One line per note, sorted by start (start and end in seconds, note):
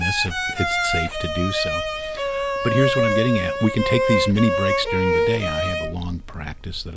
0.00 0.27 G#5
0.30 0.55 F#5
0.55 1.09 F5
1.11 2.16 D#5
2.16 3.76 C#5
3.76 4.30 C5
4.35 4.85 C#5
4.85 5.38 A#4
5.40 5.93 D#5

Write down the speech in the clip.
this if it's safe to do so. But here's what I'm getting at. We can take these mini breaks during the day. I have a long practice that